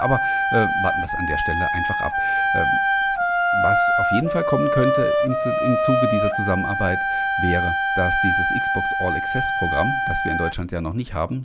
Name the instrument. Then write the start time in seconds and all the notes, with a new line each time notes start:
clarinet
0.00 G5
1.07 G#5
2.11 G5
3.16 F5
4.24 D5
5.28 D#5
6.31 G5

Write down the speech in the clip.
Aber äh, warten wir es an der Stelle einfach ab. Was auf jeden Fall kommen könnte im, im Zuge dieser Zusammenarbeit, wäre, dass dieses Xbox All Access Programm, das wir in Deutschland ja noch nicht haben,